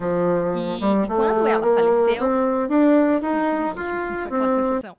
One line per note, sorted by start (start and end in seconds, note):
0.00 0.78 F3
0.80 1.07 G3
1.08 1.61 A3
1.61 2.15 A#3
2.19 2.69 C4
2.69 3.21 D4
3.21 3.75 D#4
3.75 4.29 F4
4.29 4.81 C4